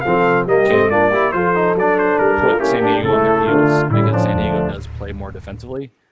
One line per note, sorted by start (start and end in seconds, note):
0.00 0.46 F3
0.00 0.46 A4
0.00 0.43 F5
0.06 0.47 C4
0.46 0.67 G3
0.46 0.69 A#3
0.46 0.89 G4
0.46 0.90 D#5
0.70 0.91 A3
0.70 0.90 C4
0.90 1.33 A#3
0.90 1.12 D4
0.90 1.10 F4
0.90 1.32 D5
1.10 1.33 E4
1.10 1.31 G4
1.32 1.74 F3
1.32 1.54 F4
1.32 2.38 A4
1.32 1.75 C5
1.55 1.76 D#4
1.74 2.17 F#3
1.74 2.58 D4
1.74 1.98 D5
1.98 2.18 C5
2.18 2.41 G3
2.18 2.59 A#4
2.38 2.57 A3
2.38 2.48 G4
2.48 2.58 F4
2.57 3.00 A#3
2.57 2.80 C#4
2.57 2.80 E4
2.57 3.02 G4
2.80 3.01 D4
2.80 3.04 D4
3.02 3.45 C#3
3.02 3.90 A3
3.02 3.47 E4
3.02 3.46 A4
3.46 3.89 D3
3.46 3.90 D4
3.46 3.89 F4
3.89 4.32 A2
3.89 4.10 G3
3.89 4.34 C#4
3.89 4.12 E4
4.10 4.75 F3
4.10 4.76 D4
4.33 4.76 D2
4.33 4.77 A3